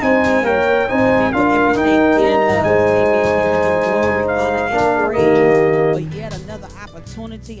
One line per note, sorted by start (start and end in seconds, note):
0.00 0.42 C4
0.00 0.43 D#4
0.00 0.46 C5
0.00 0.45 G#5
0.42 0.86 A#3
0.42 0.87 A#4
0.42 0.89 C#5
0.42 0.89 G5
0.88 1.32 C4
0.88 1.32 D#4
0.88 1.32 C5
0.88 1.32 G#5
1.32 1.76 D4
1.32 1.75 F4
1.32 2.64 A#4
1.32 1.76 F5
1.75 4.70 D#4
1.75 2.15 D#4
1.75 2.20 G5
2.15 2.59 G3
2.21 2.63 A#5
2.63 4.71 G#3
2.63 4.72 C5
2.63 4.27 G#5
4.27 5.12 F5
4.71 5.14 A#3
4.71 5.12 D4
4.71 4.96 A#4
4.96 5.14 G#4
5.12 6.04 D#3
5.12 6.00 A#3
5.12 6.02 G4
5.12 6.00 D#5